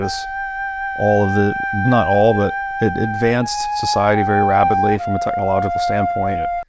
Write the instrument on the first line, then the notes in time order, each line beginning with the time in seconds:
flute
0.00 G5
3.35 G#5
4.13 G5
4.98 F5